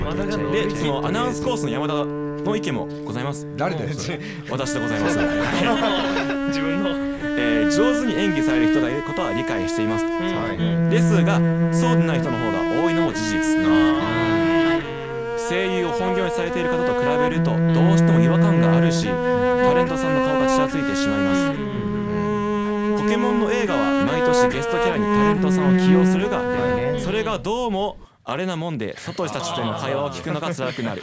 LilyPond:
\new Staff \with { instrumentName = "cello" } { \time 4/4 \tempo 4 = 71 d1~ | d4. d'4 cis'4.~ | cis'8 d'4 dis'4 e'4.~ | e'8 e2 e'4 dis'8~ |
dis'8 e'4 ais2 b8~ | b8 e2 b4 c'8~ | c'8 cis'4 gis2~ gis8 | cis'8 b8 ais8 gis8 fis4 b4 | }